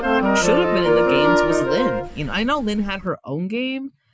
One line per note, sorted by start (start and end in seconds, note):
0.00 0.20 A3
0.00 0.40 C4
0.00 0.22 C5
0.00 0.20 F5
0.20 0.40 G3
0.20 0.44 A#4
0.20 0.44 D#5
0.40 0.81 F3
0.40 2.03 F4
0.40 0.84 A4
0.40 0.62 D5
0.62 0.82 D#5
0.83 1.04 A#3
0.83 2.06 A#4
0.83 1.64 D5
1.04 1.21 C4
1.21 1.42 D4
1.48 1.67 D#4
1.64 2.08 F4
1.64 2.05 C5